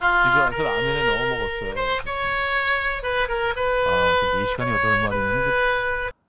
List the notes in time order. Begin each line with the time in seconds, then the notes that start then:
0.00 F4
0.50 A#4
1.75 C5
2.05 C#5
3.02 B4
3.28 A#4
3.56 B4
4.59 C#5
5.10 B4